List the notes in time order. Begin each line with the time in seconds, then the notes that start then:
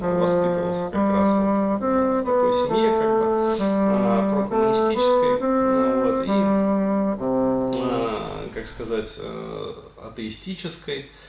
0.00 F3
0.93 G3
1.80 C4
2.23 B3
2.67 A3
3.58 G3
4.49 A3
4.93 B3
5.39 C4
6.26 G3
7.17 C3